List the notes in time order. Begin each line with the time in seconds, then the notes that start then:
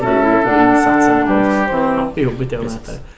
0.00 C#4 F#4 A4 E5
0.22 E4
0.42 D4 F#5
0.83 D3
1.25 G3 G4 B4
1.65 E3 C4 C5